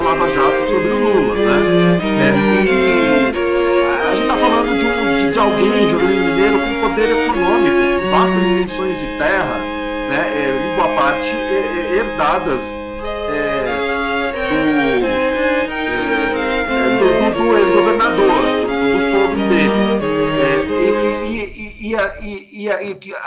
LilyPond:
<<
  \new Staff \with { instrumentName = "violin" } { \time 4/4 \tempo 4 = 90 c''2 d''4 dis''8 g''8 | f''4 cis''4 dis''4 f''4 | dis''4 f''4. fis''8 gis''4 | ais''4 gis''2.~ |
gis''2.~ gis''8 dis''8~ | dis''8 f''4 g''4 gis''4 g''8~ | g''8 f''4 dis''8 cis''4 dis''4 | f''4 dis''4 cis''4 c''4 | }
  \new Staff \with { instrumentName = "violin" } { \time 4/4 g'4 gis'2 ais'4 | c''4 ais'4. gis'4.~ | gis'2 ais'4 cis''4~ | cis''4 c''2.~ |
c''1~ | c''8 cis''2 c''4 ais'8~ | ais'4 c''4 ais'4. gis'8~ | gis'4 ais'4 gis'8 g'8 gis'4 | }
  \new Staff \with { instrumentName = "viola" } { \time 4/4 dis'2 f'4 dis'8 d'8 | c'4 f'4 dis'4 cis'4 | c'4 cis'4. dis'8 f'4 | fis'8 f'8 dis'2.~ |
dis'2.~ dis'8 gis'8~ | gis'4. ais'4 dis'4.~ | dis'4 c'8 f'16 c'16 f'4 dis'4 | cis'4. ais8 dis'2 | }
  \new Staff \with { instrumentName = "cello" } { \time 4/4 c'8 ais8 gis4 g8 f8 g4 | a4 ais4 c'4 cis'4 | gis4 cis'4 ais4 cis'4 | fis4 gis2.~ |
gis1~ | gis8 cis'4 c'8 ais8 c'8 d'8 dis'8 | cis'8 c'8 a4 ais4 c'4 | cis'4 g4 dis4 gis4 | }
>>